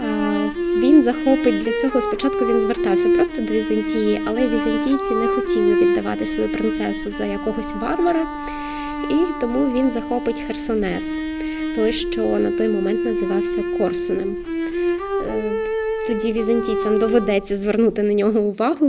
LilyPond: \new Staff \with { instrumentName = "viola" } { \time 4/4 \tempo 4 = 110 d'4 f'4 dis'4 ais'8 gis'8 | g'4 f'4 dis'2 | d'4 g'4 f'4 dis'4~ | dis'4 d'2.~ |
d'1 | dis'2 f'2~ | f'2~ f'8 e'8 f'8 g'8 | a'2 g'2 | }